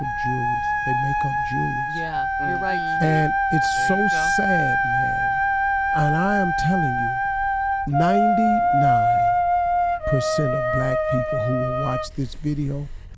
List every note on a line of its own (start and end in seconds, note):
0.00 2.10 G#5
2.10 7.89 G5
7.91 9.99 F5
9.99 12.09 D#5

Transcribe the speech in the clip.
of juries. They make up juries. yeah, you're right. Mm-hmm. And it's There so sad, man. And I am telling you, 99% of black people who will watch this video